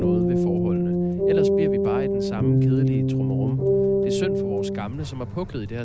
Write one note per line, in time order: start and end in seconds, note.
0.00 1.17 F3
1.17 2.37 G3
2.39 3.59 C3
3.59 4.79 G3